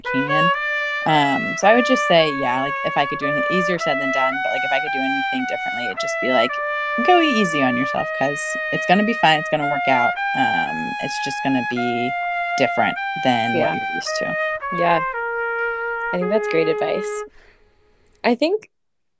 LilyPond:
\new Staff \with { instrumentName = "trumpet" } { \time 4/4 \tempo 4 = 111 b'8 cis''8 d''4 e''4 d''4 | cis''2 d''4 e''4 | fis''4 g''4 fis''4 e''4 | d''2~ d''8. dis''4~ dis''16~ |
dis''4.~ dis''16 f''4 g''4 gis''16~ | gis''4.~ gis''16 f''2~ f''16 | g''2 dis''4 cis''8 c''8 | ais'2 gis'2 | }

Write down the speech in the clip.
can. Um so i would just say yeah like if i could do anything easier said than done but like if i could do anything differently it'd just be like go easy on yourself because it's going to be fine it's going to work out um it's just going to be different than Yeah. what you're used to yeah, I think that's great advice. I think